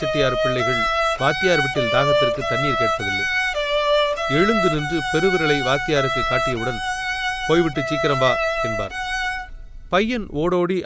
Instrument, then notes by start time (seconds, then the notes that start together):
violin
0.00 D#5
0.58 E5
1.19 F#5
1.75 D5
2.40 E5
2.99 F#5
3.54 D5
4.16 E5
4.78 F#5
5.94 E5
6.56 F#5
7.74 E5
8.89 F#5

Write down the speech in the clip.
செட்டியார் பிள்ளைகள் வாத்தியார் வீட்டில் தாகத்திற்கு தண்ணீர் கேட்பதில்லை. எழுந்து நின்று பெருவிரலை வாத்தியாருக்கு காட்டியவுடன் போய்விட்டு சீக்கிரம் வா என்பார். பையன் ஓடோடி